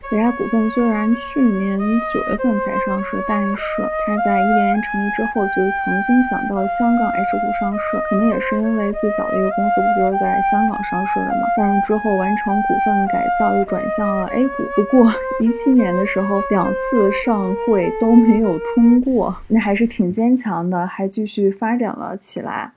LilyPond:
\new Staff \with { instrumentName = "flute" } { \time 4/4 \tempo 4 = 101 cis''2. dis''4 | c''4 cis''4 dis''4 f''4 | gis''4 g''2 f''4~ | f''4 dis''4 c''8 cis''8 dis''4 |
f''4 g''4 gis''4 f''8 g''8 | gis''4 g''4 f''4 dis''4 | cis''4. c''8 ais'8 c''8 cis''4 | c''4 ais'4 a'4 ais'4 | }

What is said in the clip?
北亚股份虽然去年九月份才上市，但是他在一零年成立之后就曾经想到香港 H 股上市，可能也是因为最早的一个公司不就是在香港上市的嘛？但是之后完成股份改造，又转向了 A 股。不过一七年的时候，两次上会都没有通过，那还是挺坚强的，还继续发展了起来。